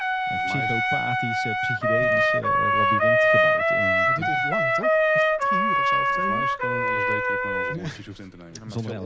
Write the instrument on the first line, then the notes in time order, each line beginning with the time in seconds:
trumpet
0.00 F#5
1.81 D#5
2.43 C#5
2.99 D#5
3.58 E5
4.21 F#5
4.51 E5
4.82 D#5
5.39 C#5
6.59 B4